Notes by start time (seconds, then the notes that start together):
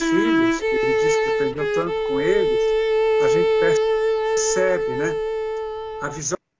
0.00 E4
0.60 A4
1.58 G#4
1.86 A4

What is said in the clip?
filhos, que ele disse que aprendeu tanto com eles, a gente percebe né, a visão